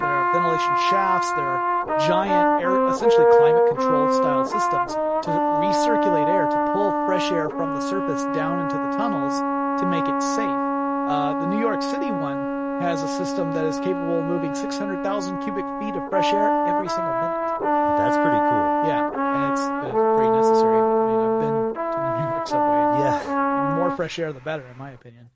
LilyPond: \new Staff \with { instrumentName = "trombone" } { \time 4/4 \tempo 4 = 80 f'2~ f'8 dis'8 d'8 c'8 | ais4 c'4 f'8 dis'8 d'4~ | d'2 cis'2~ | cis'1~ |
cis'1~ | cis'4. d'4 e'4 d'8~ | d'4. cis'4 a4.~ | a4 e'4 d'4 cis'4 | }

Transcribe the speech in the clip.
There are ventilation shafts. There are giant air, essentially climate control style systems to recirculate air, to pull fresh air from the surface down into the tunnels to make it safe. Uh, the New York City one has a system that is capable of moving 600,000 cubic feet of fresh air every single minute. That's pretty cool. Yeah. And it's, it's pretty necessary. I mean, I've been to the New York subway Yeah. more fresh air, the better, in my opinion.